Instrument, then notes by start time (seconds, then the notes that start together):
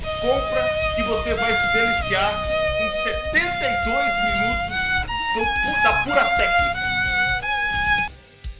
violin
0.03 D#5
1.36 F5
2.01 D#5
3.40 F5
4.70 F#5
5.07 A#5
5.38 G#5
6.08 F5
6.74 F#5
7.42 G#5